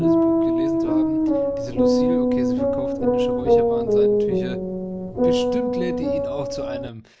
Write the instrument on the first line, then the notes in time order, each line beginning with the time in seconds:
tuba
0.00 E4
0.86 D#4
1.27 C#4
1.76 B3
2.57 C#4
3.01 B3
3.45 A#3
3.86 G#3
4.29 F#3
5.17 B3
6.02 C#4